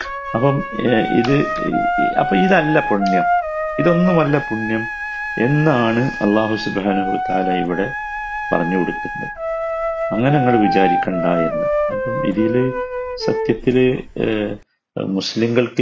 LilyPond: \new Staff \with { instrumentName = "flute" } { \time 4/4 \tempo 4 = 141 cis''2 fis''4 dis''4 | f''4 fis''4 gis''4 f''4 | dis''2 gis''2~ | gis''1 |
fis''2 gis''2~ | gis''2 e''2 | fis''4 g''4 e''4 d''4 | c''4 b'2 a'4 | }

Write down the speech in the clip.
അപ്പം ഇത് അപ്പൊ ഇതല്ല പുണ്യം. ഇതൊന്നുമല്ല പുണ്യം എന്നാണ് അള്ളാഹു സുബാനു താല ഇവിടെ പറഞ്ഞു കൊടുക്കുന്നത്. അങ്ങനെ നിങ്ങൾ വിചാരിക്കണ്ട എന്ന്. അപ്പം ഇതിൽ സത്യത്തിൽ മുസ്ലിങ്ങൾക്ക്